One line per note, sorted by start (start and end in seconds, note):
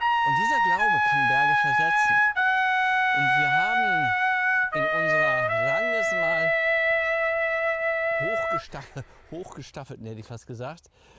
0.00 0.78 A#5
0.78 2.35 G#5
2.35 4.72 F#5
4.72 5.48 D#5
5.48 8.64 E5